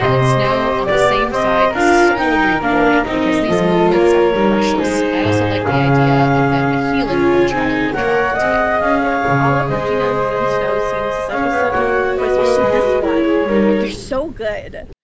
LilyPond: <<
  \new Staff \with { instrumentName = "clarinet" } { \time 4/4 \tempo 4 = 138 dis''2 d''4 dis''4 | f''4 g''4 f''4 dis''4~ | dis''4 cis''2 c''4~ | c''4 f''2.~ |
f''16 cis''4 gis''4 fis''4.~ fis''16~ | fis''16 f''2 dis''4.~ dis''16~ | dis''2 f''4 fis''4 | dis''2 cis''2 | }
  \new Staff \with { instrumentName = "flute" } { \time 4/4 c''2 d''4 c''4 | ais'1 | a'4 ais'2 gis'4~ | gis'1~ |
gis'2~ gis'16 cis''4 dis''8.~ | dis''8. cis''4. c''4.~ c''16~ | c''2 cis''2 | b'2 ais'8 gis'8 ais'4 | }
  \new Staff \with { instrumentName = "viola" } { \time 4/4 g'1 | f'4 dis'4 d'4 dis'4 | f'2 dis'2~ | dis'4 cis'2.~ |
cis'16 f'4 dis'4 ais'4 gis'8.~ | gis'1~ | gis'2. fis'4~ | fis'4 gis'8 fis'8 e'4 dis'4 | }
  \new Staff \with { instrumentName = "double bass" } { \time 4/4 c4 c'4 b4 c'4 | d'4 dis'4 ais4 c'4 | f4 ais4 g4 gis4 | gis,4 cis2.~ |
cis16 cis'4 c'4 ais4 c'8.~ | c'16 cis'4 cis4 gis4.~ gis16~ | gis2 cis'8 b8 ais4 | b8 ais8 gis2 g4 | }
>>